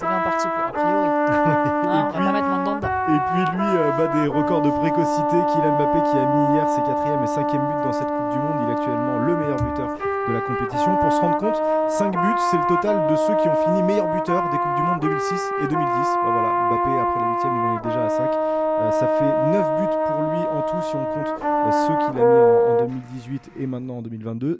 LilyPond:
\new Staff \with { instrumentName = "trombone" } { \time 4/4 \tempo 4 = 84 e'4 d'2 cis'4 | fis'4 e'4 d'2~ | d'1~ | d'2 g'4 d'4 |
dis'4 f'4 dis'2 | f'4 g'4 f'2~ | f'4 dis'2.~ | dis'2 d'4 ais4 | }